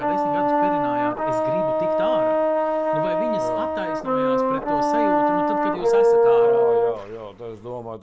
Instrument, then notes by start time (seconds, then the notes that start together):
trombone
0.00 D4
1.17 D#4
4.03 C4
4.62 D4
5.80 A#3